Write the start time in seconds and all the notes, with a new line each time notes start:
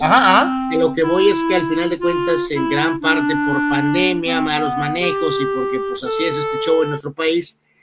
0.00 C4
0.99 E4
1.98 F4
2.52 E4
3.00 D4
4.23 C4
4.49 B3
4.99 G4
6.03 A4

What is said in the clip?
Ajá, lo que voy es que al final de cuentas, en gran parte por pandemia, malos manejos y porque pues así es este show en nuestro país,